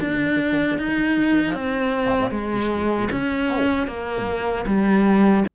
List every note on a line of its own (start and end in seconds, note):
0.00 0.78 D4
0.78 1.53 D#4
1.53 2.31 C4
2.31 3.09 G#3
3.11 3.87 C#4
3.87 4.65 A#3
4.66 5.44 G3